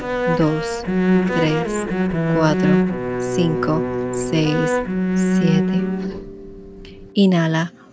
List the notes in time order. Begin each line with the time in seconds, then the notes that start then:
0.00 B3
0.42 A#3
0.86 F#3
1.28 B3
1.47 A#3
1.65 G#3
1.90 F#3
2.12 E3
2.48 F#3
2.90 B2
4.43 B3
4.86 F#3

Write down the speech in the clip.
2, 3, 4, 5, 6, 7. Inhala